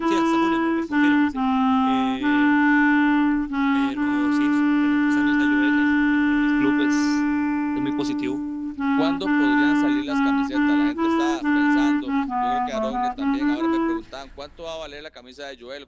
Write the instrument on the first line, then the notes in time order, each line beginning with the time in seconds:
clarinet
0.00 E4
0.88 D4
1.32 C4
2.19 D4
3.48 C#4
3.93 D4
8.75 C#4
9.22 D4
10.05 C#4
10.50 D4
10.93 E4
11.40 D4
12.03 C#4
12.26 B3
12.70 A3
12.90 B3
13.17 C#4
13.37 D4
13.56 E4